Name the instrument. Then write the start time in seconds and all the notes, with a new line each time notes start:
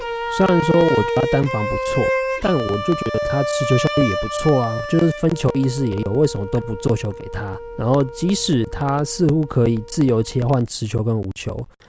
violin
0.00 A#4
1.45 C5
2.42 D5
5.24 A#4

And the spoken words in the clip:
虽然说我觉得单防不错，但我就觉得他持球效率也不错啊，就是分球意识也有，为什么都不做球给他？然后即使他似乎可以自由切换持球跟无球，